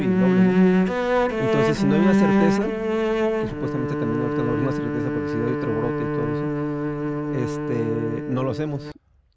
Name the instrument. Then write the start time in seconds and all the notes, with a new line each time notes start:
cello
0.00 F#3
0.87 B3
1.30 A3
1.77 G3
2.61 A3
3.49 D3